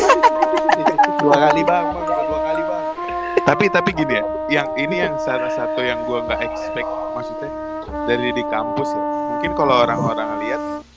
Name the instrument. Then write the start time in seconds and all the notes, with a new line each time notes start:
trombone
0.00 D#4
0.97 D4
1.99 D#4
2.96 F4
3.94 D#4
7.88 D4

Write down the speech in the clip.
Dua kali bang, bang, udah dua kali bang. tapi tapi gini ya yang ini yang salah satu yang gua nggak expect maksudnya dari di kampus ya mungkin kalau orang-orang lihat